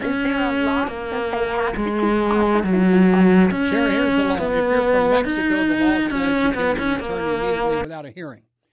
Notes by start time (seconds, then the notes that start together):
0.00 C#4
0.87 A#3
1.76 G#3
2.63 F#3
3.50 C#4
4.38 B3
5.24 D#4
6.10 C#4
6.54 B3
6.78 C#4
6.99 A#3